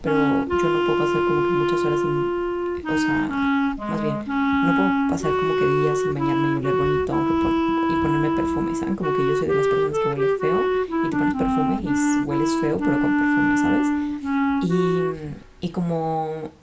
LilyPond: \new Staff \with { instrumentName = "clarinet" } { \time 4/4 \tempo 4 = 127 cis'4 f'2.~ | f'2 dis'4 cis'4 | gis4 cis'2 fis'4~ | fis'4 e'4 fis'4 e'4~ |
e'2. fis'4 | g'4 a'8 g'8 fis'4 e'8 d'8 | c'4 d'4 e'4 d'4~ | d'2 cis'4 fis'4 | }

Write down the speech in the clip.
pero yo no puedo pasar como que muchas horas sin, o sea, más bien, no puedo pasar como que días sin bañarme y oler bonito aunque y ponerme perfume, ¿saben? Como que yo soy de las personas que huele feo y te pones perfume y hueles feo pero con perfume, ¿sabes? Y, y como